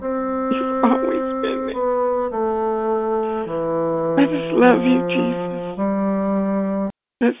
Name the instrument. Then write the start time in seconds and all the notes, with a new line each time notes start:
bassoon
0.00 C4
1.73 B3
2.30 A3
3.45 E3
4.61 F3
5.76 G3